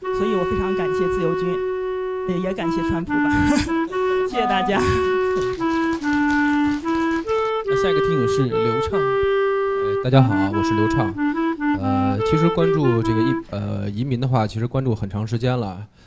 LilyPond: \new Staff \with { instrumentName = "clarinet" } { \time 4/4 \tempo 4 = 143 fis'1~ | fis'2~ fis'16 e'4 d'8.~ | d'8. e'8 fis'4 b4 fis'8.~ | fis'4~ fis'16 e'4 d'4.~ d'16~ |
d'16 e'4 a'4 g'4.~ g'16~ | g'16 a'4 g'2~ g'8. | c'8 d'8 e'4. d'8 e'8 d'8 | c'4 a'4 g'8 f'8 e'4 | }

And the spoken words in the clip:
所以我非常感谢自由军，呃，也感谢川普吧。谢谢大家。那下一个听友是刘畅。哎，大家好啊，我是刘畅。呃，其实关注这个移呃移民的话，其实关注很长时间了。